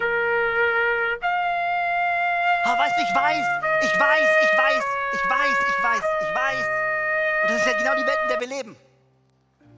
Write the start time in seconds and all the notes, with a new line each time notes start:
0.00 A#4
1.22 F5
3.62 D#5
4.79 C#5
6.01 D#5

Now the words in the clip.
Oh, weißt du, ich weiß, ich weiß, ich weiß, ich weiß, ich weiß, ich weiß. Und das ist ja genau die Welt, in der wir leben.